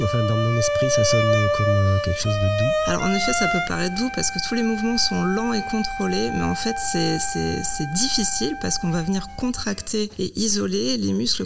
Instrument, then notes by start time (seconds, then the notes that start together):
violin
0.00 D5
2.23 D#5
2.98 F5
3.70 G5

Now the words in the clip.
Enfin, dans mon esprit, ça sonne comme euh, quelque chose de doux. Alors, en effet, ça peut paraître doux parce que tous les mouvements sont lents et contrôlés, mais en fait, c'est difficile parce qu'on va venir contracter et isoler les muscles